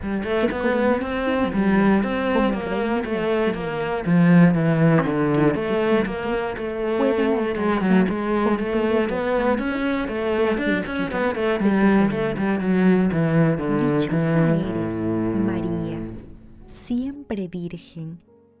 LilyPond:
\new Staff \with { instrumentName = "cello" } { \time 4/4 \tempo 4 = 119 g8 a8 b4 c'4 g4 | c'4 ais4 a4 ais4 | f4 e4 d4 a4 | ais4 a2 gis8 fis8 |
gis4 a4 b4 cis'4 | a4 d'8 cis'8 b8 a8 g4 | a8 g8 fis4 e4 d4 | e4 a,2. | }